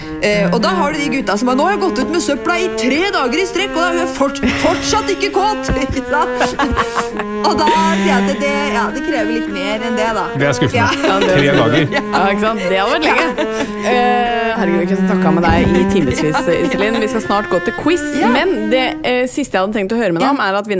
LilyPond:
\new Staff \with { instrumentName = "cello" } { \time 4/4 \tempo 4 = 101 dis8 f8 g8 dis8 gis2 | a4 ais4 c'4 cis'4~ | cis'4 c'4 b4 ais4 | gis4 g4 gis4 dis'4 |
cis'8 b8 ais8 b8 cis'4 d'4 | gis4 ais4 b8 a8 gis4 | a8 g8 fis4 g4 c'4~ | c'4 f'4 d'4 dis'4 | }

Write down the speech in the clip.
Eh, og da har du de gutta som bare 'Nå har jeg gått ut med søpla i tre dager i strekk, og da er hun fort, fortsatt ikke kåt!' Ikke sant? og da sier jeg at det, ja, det krever litt mer enn det, da. Det er skuffende. Ja. Tre dager. Ja, ikke sant? Det hadde vært lenge. Eh, herregud, vi kunne snakka med deg i timevis, Iselin. Vi skal snart gå til quiz. Ja. Men det eh, siste jeg hadde tenkt å høre med deg om, er at vi